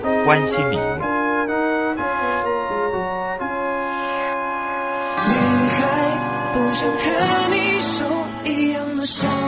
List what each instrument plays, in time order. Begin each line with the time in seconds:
0.00 tuba C4, trombone D#4, horn G#4, trumpet D#5
0.49 trombone C#4, tuba C#4, trumpet F5
0.73 trombone D#4, trumpet F#5
0.99 tuba D4, trombone F4, horn A#4, trumpet G#5
1.47 trombone D#4, tuba D#4, trumpet F#5
1.96 tuba C#4, trombone F4, horn C#5, trumpet G#5
2.20 tuba B3
2.42 tuba A#3, trumpet A#5
2.69 tuba G#3
2.92 tuba F#3, trombone F#4
3.38 tuba C#4, trombone F4, trumpet G#5
6.78 tuba A#3
7.05 horn C5